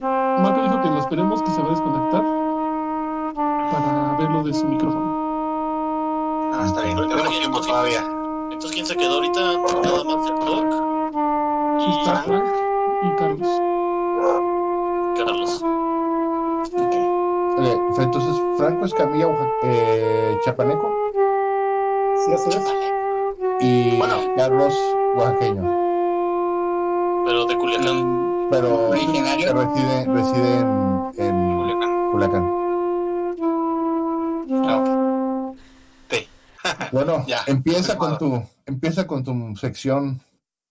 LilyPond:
\new Staff \with { instrumentName = "saxophone" } { \time 4/4 \tempo 4 = 54 c'4 dis'2 d'4 | dis'1 | f'4 dis'4 d'4 g'4 | f'2 e'4 f'4~ |
f'4 a'4 ais'8 gis'8 g'4~ | g'4 fis'4 g'4 f'4~ | f'2 dis'8 d'8 c'4 | f'2 e'4 c'4 | }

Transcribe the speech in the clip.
Marco dijo que lo esperemos que se va a desconectar para ver lo de su micrófono. Ah, está bien, tenemos tiempo entonces- todavía. Entonces, ¿quién se quedó ahorita? Nada más el Doc y Está Frank. Y Carlos. Carlos. Ok. Ok, entonces, Franco Escamilla, eh, Chapaneco, Sí, así es. y Bueno. Carlos, oaxaqueño. Pero de Culiacán. Mm, Pero que Originario. reside, reside en, en Culiacán. Culiacán. Ok. Bueno, Ya, empieza con tu, empieza con tu sección